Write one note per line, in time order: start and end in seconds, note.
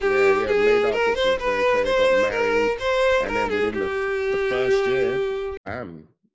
0.00 0.47 G4
0.47 0.92 G#4
0.92 1.15 A#4
1.15 1.38 C5
1.39 1.84 B4
1.84 2.30 C5
2.30 2.77 A#4
2.79 3.26 C5
3.28 3.49 A#4
3.49 3.73 G#4
3.73 5.57 G4